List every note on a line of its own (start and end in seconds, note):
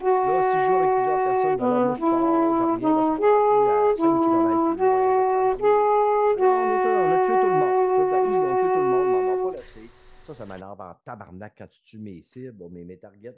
0.00 1.57 F#4
1.57 1.97 B3
1.97 2.77 E4
2.79 3.18 D#4
3.18 3.95 G#4
3.95 4.75 E4
4.75 5.55 F#4
5.59 6.36 G#4
6.36 9.56 F#4